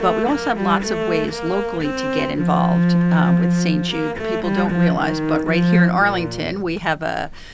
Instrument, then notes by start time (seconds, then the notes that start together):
cello
0.00 A3
0.32 A#3
0.56 G3
0.83 A3
1.28 A#3
1.83 C4
2.38 F3
3.89 A#3
4.18 A3
4.44 G3
4.70 F3
4.94 D#3
5.46 F3
5.99 A#2